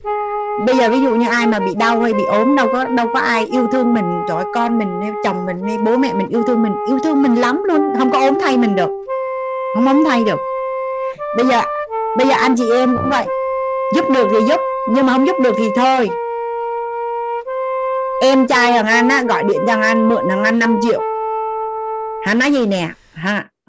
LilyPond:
\new Staff \with { instrumentName = "saxophone" } { \time 4/4 \tempo 4 = 86 gis'4 ais'4 gis'16 ais'16 gis'8 c''4 | ais'4 gis'2. | ais'4 gis'2 g'4~ | g'4 c''2. |
d''4 a'4 d''4 c''4~ | c''2. ais'4~ | ais'4 c''4. ais'8 a'8 ais'8 | c''4. ais'8 a'2 | }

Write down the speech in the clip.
Bây giờ ví dụ như ai mà bị đau hay bị ốm đâu có đâu có ai yêu thương mình rồi con mình hay chồng mình hay bố mẹ mình yêu thương mình yêu thương mình lắm luôn. Không có ốm thay mình được. Không ốm thay được bây giờ bây giờ anh chị em cũng vậy. Giúp được thì giúp nhưng mà không giúp được thì thôi. Em trai thằng anh á, gọi điện cho thằng anh mượn thằng anh 5 triệu. Hắn nói gì nè? Ha